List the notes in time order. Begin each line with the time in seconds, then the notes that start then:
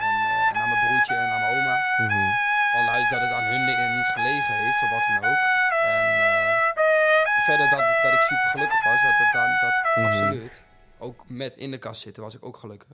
0.00 A5
0.54 G#5
1.08 F#5
2.09 G#5
3.12 F#5
4.16 G#5
5.22 F#5
5.71 E5
6.76 D#5
7.25 G#5
7.78 E5
8.28 F#5
8.56 G#5
8.70 A5
8.81 G#5
9.33 F#5
9.84 E5